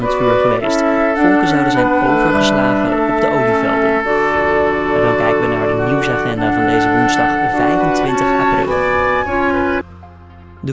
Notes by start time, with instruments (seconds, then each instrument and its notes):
0.00 bassoon B3, clarinet F#4, oboe B4, flute D5
0.60 bassoon C#4, clarinet E4, oboe A4, flute E5
1.15 clarinet D4, bassoon D4, flute F#5
1.44 bassoon C#4
1.73 bassoon B3, oboe B4
2.06 bassoon A3
2.31 bassoon G3, flute E5
2.89 bassoon A3, oboe A4
3.45 clarinet C#4
4.03 bassoon D3, clarinet F#4, flute D5
5.77 oboe F#4
6.35 clarinet D4, oboe A4, flute F#5
7.51 bassoon D4, clarinet F#4
7.78 oboe B4
8.06 bassoon C#4, oboe C#5, flute A5
8.65 bassoon B3, oboe D5, flute G#5
9.25 bassoon C#4, clarinet F4, oboe C#5
9.53 oboe B4